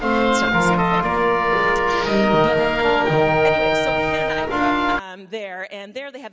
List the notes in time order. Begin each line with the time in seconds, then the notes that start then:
0.00 A3 C4 C5 F5
0.52 F3 F4 A#4
0.77 A4 D#5
1.01 A#3 A#4 D5
1.54 G#3
2.04 G3 D#4 D#5
2.32 D#3
2.55 A#3 F5
2.82 D4
3.05 D#3 D#4 G5
3.96 D#4
4.50 D4 F4 F5